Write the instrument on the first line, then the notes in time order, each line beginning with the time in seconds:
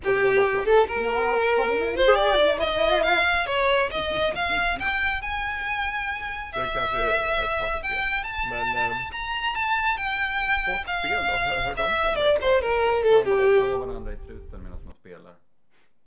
violin
0.03 G4
0.65 A4
0.87 A#4
1.96 C5
2.15 D5
2.59 D#5
3.03 F5
3.46 C#5
3.90 D#5
4.35 F5
4.79 G5
5.21 G#5
6.52 E5
7.82 G5
8.23 A5
9.12 A#5
9.55 A5
9.97 G5
10.86 F5
11.76 E5
12.15 D5
12.41 C5
12.61 A#4
13.03 A4
13.25 G4